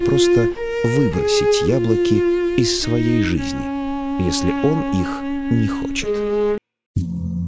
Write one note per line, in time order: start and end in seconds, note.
0.00 0.54 F4
0.56 1.12 A#4
1.12 1.68 G#4
1.68 2.80 F4
2.82 3.36 D#4
3.36 6.02 C#4
6.02 6.58 G#3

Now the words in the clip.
просто выбросить яблоки из своей жизни, если он их не хочет.